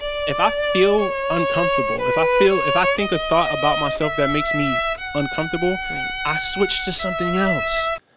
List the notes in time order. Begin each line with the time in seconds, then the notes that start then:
0.00 D5
0.98 C#5
1.98 B4
2.49 C#5
2.97 D#5
4.00 E5
4.97 F#5
6.99 E5